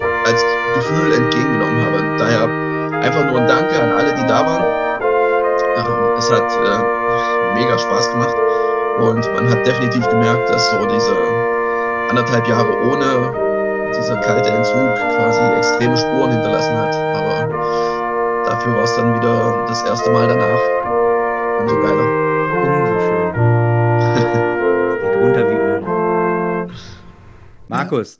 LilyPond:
<<
  \new Staff \with { instrumentName = "trumpet" } { \time 4/4 \tempo 4 = 72 d''4 dis''2~ dis''8 f''8 | g''2 f''8 dis''8 d''4~ | d''2. dis''4 | f''4 d''2. |
dis''4 f''2 g''4~ | g''4 d''2. | dis''4 d''4 c''2 | ais'2. c''4 | }
  \new Staff \with { instrumentName = "horn" } { \time 4/4 ais'1 | dis''4. d''8 c''4 ais'4~ | ais'1 | c''4 ais'2.~ |
ais'4 c''4 ais'2~ | ais'1 | c''4 ais'2 a'4 | f'2 g'8 e'8 f'4 | }
  \new Staff \with { instrumentName = "trombone" } { \time 4/4 f'4 g'2~ g'8 gis'8 | ais'4 dis'4 f'2~ | f'2. g'4 | f'1 |
dis'2 d'4 dis'4~ | dis'4 f'2.~ | f'2 g'4 f'8 dis'8 | d'4. c'8 ais4 a4 | }
  \new Staff \with { instrumentName = "tuba" } { \time 4/4 ais4 dis2. | dis'8 d'8 c'8 ais8 a4 ais4~ | ais2 a4 g4 | a4 ais2 gis4 |
g4 gis4 ais4 dis4~ | dis4 ais2. | a4 ais4 dis4 f4 | ais,4 ais8 a8 g4 f4 | }
>>